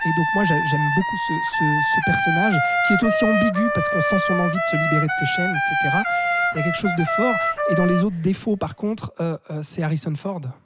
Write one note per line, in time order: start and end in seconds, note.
0.00 1.00 A5
1.00 1.51 A#5
1.52 2.02 A5
2.02 2.51 G5
2.51 3.02 F5
3.02 3.52 D#5
3.54 4.54 D5
4.54 5.05 E5
5.07 5.53 F#5
5.53 6.04 G5
6.04 6.55 F5
6.55 6.80 E5
6.84 6.96 F5
6.98 7.06 G5
7.06 7.56 E5
7.57 8.07 D5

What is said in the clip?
Et donc moi j'a- j'aime beaucoup ce, ce- ce personnage qui est aussi ambigu parce qu'on sent son envie de se libérer de ses chaînes, etc. Il y a quelque chose de fort. Et dans les autres défauts, par contre, euh, euh, c'est Harrison Ford,